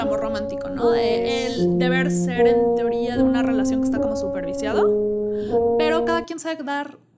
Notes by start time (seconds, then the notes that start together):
0.00 C#4
0.79 A#3
1.56 F3
2.36 A#3
3.15 C4
3.95 C#4
4.70 G#3
5.50 A#3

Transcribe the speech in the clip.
amor romántico, ¿no? De Eso. el deber ser en teoría de una relación que está como superviciado, pero cada quien sabe dar